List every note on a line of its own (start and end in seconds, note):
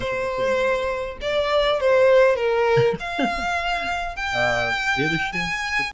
0.00 1.18 C5
1.21 1.80 D5
1.80 2.35 C5
2.35 2.95 A#4
2.99 4.16 F5
4.16 5.32 G5
5.32 5.92 G#5